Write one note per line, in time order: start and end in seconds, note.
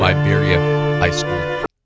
0.00 1.64 D3
0.00 1.66 F4
0.00 1.24 A4
0.00 1.66 D5
1.24 1.65 B4